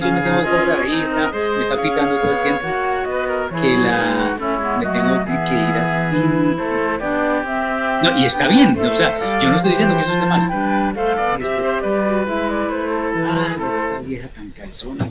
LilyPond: <<
  \new Staff \with { instrumentName = "flute" } { \time 4/4 \tempo 4 = 137 f''4 dis''8 cis''8 dis''2 | f''2 fis''4 dis''4 | cis''4 b'4 cis''4 dis''4 | e''2 b'4 c''4 |
d''4 e''4. f''8 g''4 | e''4 f''4 g''4 a''4 | g''4 f''4 e''4 d''4 | e''8 d''8 c''4 b'4 c''4 | }
  \new Staff \with { instrumentName = "oboe" } { \time 4/4 gis'2~ gis'8 ais'8 c''4 | cis''2. b'8 ais'8 | gis'4. fis'8 e'4 fis'4 | gis'2. a'4 |
g'1 | c''4 d''4 c''2 | b'4 c''8 d''8 e''8 c''8 b'4~ | b'4. a'4 gis'8 a'4 | }
  \new Staff \with { instrumentName = "clarinet" } { \time 4/4 cis'8 dis'8 f'4 dis'4 gis'4~ | gis'2 fis'2 | e'4 dis'4 cis'8 b8 a4 | b2 e'2 |
d'4 c'2 d'4 | a'2 g'4 f'8 e'8 | d'4 a'4 g'4. fis'8 | e'1 | }
  \new Staff \with { instrumentName = "cello" } { \time 4/4 cis4 cis'4 c'4 gis4 | cis'4 b4 ais4 b4 | e8 fis8 gis4 a8 gis8 fis4 | e2. a4 |
b4 c'2 b4 | a4 g8 f8 e4 f4 | g4 a8 b8 c'4 g4 | gis4 a4 e4 a4 | }
>>